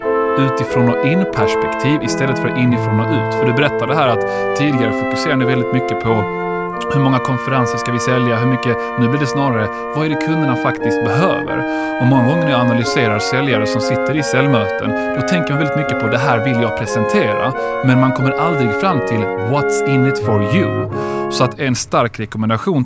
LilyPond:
<<
  \new Staff \with { instrumentName = "trumpet" } { \time 4/4 \tempo 4 = 89 a'4 b'4 c''4 b'4 | c''2 d''4 e''4 | f''2 d''2~ | d''2. g''4 |
gis''4 g''4 gis''4 f''4 | dis''8 f''8 g''4 gis''8 fis''8 f''4 | fis''4 gis''4 fis''4 f''4 | dis''8 f''16 fis''16 f''4 dis''4 cis''4 | }
  \new Staff \with { instrumentName = "horn" } { \time 4/4 e'1~ | e'2 g'2 | f'4 a'4 ais'2~ | ais'1~ |
ais'2 c''4 gis'8 ais'8 | c''4 cis''4 dis''4 cis''4~ | cis''4 c''4 cis''8 dis''8 gis'4 | ais'4 gis'4. fis'8 f'4 | }
  \new Staff \with { instrumentName = "trombone" } { \time 4/4 c'4 b4 a4 gis4 | a2 b4 c'4~ | c'4 f'2.~ | f'2. dis'4 |
ais4 dis'2 f'8 fis'8 | gis'4 ais'4 gis'2 | cis'8 dis'8 f'4. dis'8 cis'4~ | cis'2 c'4 gis4 | }
  \new Staff \with { instrumentName = "tuba" } { \time 4/4 a4 gis4 a4 e4 | a,4 a4 g4 c'4 | a4 f4 ais2~ | ais2. dis'4 |
d'4 dis'4 c'4 cis'4 | c'4 ais4 c'4 cis'8 c'8 | ais4 gis4 ais8 c'8 cis'4 | fis4 gis4 gis,4 cis4 | }
>>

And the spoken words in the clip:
utifrån och in perspektiv istället för inifrån och ut. För du berättade här att tidigare fokuserade ni väldigt mycket på hur många konferenser ska vi sälja? Hur mycket? Nu blir det snarare, vad är det kunderna faktiskt behöver? Och många gånger när jag analyserar säljare som sitter i säljmöten, då tänker man väldigt mycket på det här vill jag presentera, men man kommer aldrig fram till what's in it for you. Så att en stark rekommendation